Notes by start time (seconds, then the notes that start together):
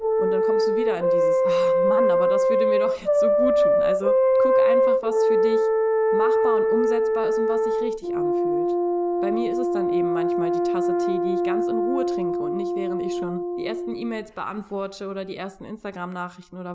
0.00 A4
1.00 C5
3.05 D5
4.02 C5
5.02 A4
8.02 F4